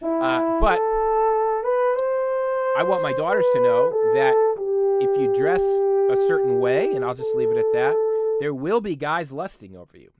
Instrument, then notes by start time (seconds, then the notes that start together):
horn
0.01 E4
0.67 A4
1.63 B4
1.95 C5
3.28 B4
3.91 A4
4.57 G4
7.18 A4